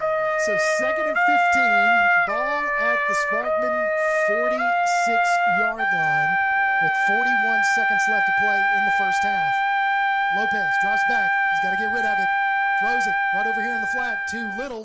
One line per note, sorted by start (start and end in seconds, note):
0.00 1.14 D#5
1.14 2.28 F5
2.28 3.43 D5
3.44 4.58 D#5
4.58 5.73 F5
5.77 14.70 G5